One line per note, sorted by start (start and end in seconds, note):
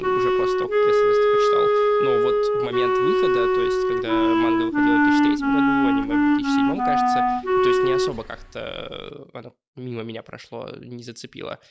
0.00 0.67 F#4
0.68 2.69 G#4
2.69 4.04 F#4
4.05 4.71 E4
4.71 5.37 D4
5.37 6.05 C#4
6.07 6.40 D4
6.40 6.74 C#4
6.74 7.42 B3
7.43 8.10 F#4